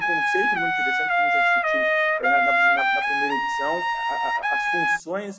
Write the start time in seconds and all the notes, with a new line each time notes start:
0.00 G#5
0.56 F#5
1.09 F5
1.63 D#5
2.23 F5
2.77 G5
3.02 G#5
3.30 A#5
4.42 G#5